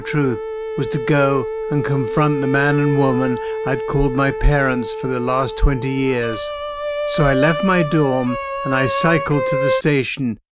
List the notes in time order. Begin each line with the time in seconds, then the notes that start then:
0.00 A4
6.21 D5
8.26 C#5
9.32 C5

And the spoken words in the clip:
truth was to go and confront the man and woman I'd called my parents for the last twenty years. So I left my dorm and I cycled to the station